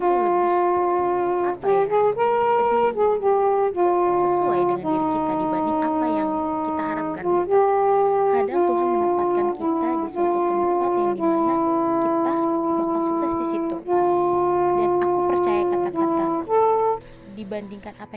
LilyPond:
\new Staff \with { instrumentName = "saxophone" } { \time 4/4 \tempo 4 = 113 f'2. g'8 gis'8 | ais'4. gis'8 g'4 f'4~ | f'4 dis'2.~ | dis'4. f'8 g'2 |
f'2 e'4 f'4~ | f'4 e'2.~ | e'2 f'2~ | f'2 e'4 a'4 | }